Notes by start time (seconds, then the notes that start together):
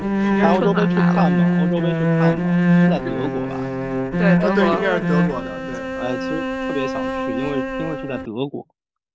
0.00 G3
0.58 F3
1.79 E3
2.37 F3
2.96 C3
4.11 F3
4.42 G3
4.74 A3
5.01 F3
5.29 C4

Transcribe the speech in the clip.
欧洲杯去看吗？欧洲杯去看吗？是在德国吧？对对，应，该是德国的，对，哎，其实特别想去，因为因为是在德国。